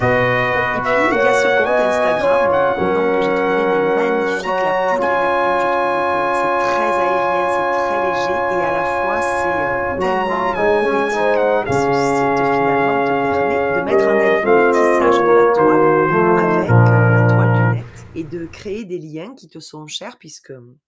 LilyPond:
<<
  \new Staff \with { instrumentName = "trumpet" } { \time 4/4 \tempo 4 = 108 dis''4. e''8 fis''4 gis''4~ | gis''8 fis''2.~ fis''8 | ais''4 gis''2.~ | gis''1~ |
gis''2 ais''4 gis''4~ | gis''8 fis''8 f''2.~ | f''4 dis''4 f''8 dis''8 cis''4 | c''2 ais'2 | }
  \new Staff \with { instrumentName = "horn" } { \time 4/4 b'2 cis''4 dis''4 | cis''4 ais'2. | cis''1~ | cis''1~ |
cis''1 | c''4 gis'2.~ | gis'4 ais'4 f'2 | fis'4 f'8 dis'8 d'2 | }
  \new Staff \with { instrumentName = "trombone" } { \time 4/4 fis'1 | f'4 cis'2. | fis'4 f'2.~ | f'1~ |
f'2 fis'8 f'8 dis'8 cis'8 | dis'4 cis'2.~ | cis'2 c'4. ais8~ | ais4 a4 f2 | }
  \new Staff \with { instrumentName = "tuba" } { \time 4/4 b,4 b4 ais4 b4 | cis'4 fis2.~ | fis4 cis'2.~ | cis'1~ |
cis'2 fis4 gis4~ | gis4 cis2. | cis'4 g4 a4 ais4 | dis4 f4 ais,2 | }
>>